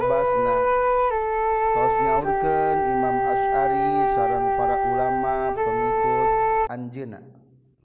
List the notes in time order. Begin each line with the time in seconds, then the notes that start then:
0.00 B4
1.10 A4
2.23 G4
5.56 A4